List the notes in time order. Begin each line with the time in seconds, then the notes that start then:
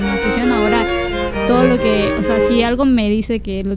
0.00 A#3 C#4 A#4 F#5
0.21 C4 D#4
0.41 C#4 F4 G#4 F5
0.66 C4
0.85 A#3 C#5
1.10 G#3 C5
1.31 G3 A#3 A#4 D#5
1.51 F3 G#4 C#5
1.76 D#3 D#4 G4 C5
2.00 C#5
2.21 G#3 G#4 C5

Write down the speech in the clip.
mi intuición. Ahora todo lo que o sea si algo me dice que lo